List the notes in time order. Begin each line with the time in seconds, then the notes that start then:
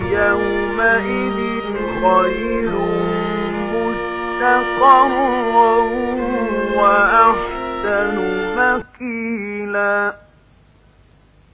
0.00 A#3 F4 A#4 D5
0.86 G3 G4 D#5
1.73 A3 F4 C5
2.65 F3 A4 D#5
3.52 A#3 A#4 D5
6.16 A3 C5
7.05 A#3 A#4 D5
7.49 C4 E5
7.91 D4 A4 F5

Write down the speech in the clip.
يومئذ خير مستقيم مستقرا وأحسن مكيلا.